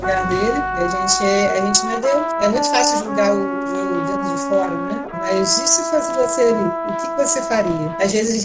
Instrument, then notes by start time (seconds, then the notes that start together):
trombone
0.02 F#4
2.03 E4
2.53 D4
3.05 C#4
5.08 E4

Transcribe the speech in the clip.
lugar dele. E a gente, a gente não é Deus. É muito fácil julgar o Joe dentro de fora, né? Mas e se fosse você ali? O que, que você faria? Às vezes